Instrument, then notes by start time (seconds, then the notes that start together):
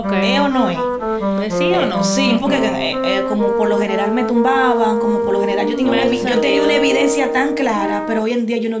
bassoon
0.02 G3
0.49 C4
0.74 B3
0.99 A3
1.19 G3
1.49 F3
1.92 G3
2.43 C3
2.91 C4
3.38 A#3
3.86 A3
4.32 A#3
5.81 A#2
6.30 D#3
7.74 D#4